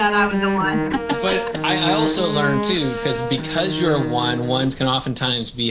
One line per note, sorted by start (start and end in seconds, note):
0.00 0.31 G#3
0.31 0.60 G3
0.60 0.91 D#3
0.93 1.54 A#3
1.54 2.15 D#3
2.15 2.76 G#3
2.76 3.38 A#3
3.38 4.61 D#3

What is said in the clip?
out I was a one. but I, I also learned too because because you're a one, ones can oftentimes be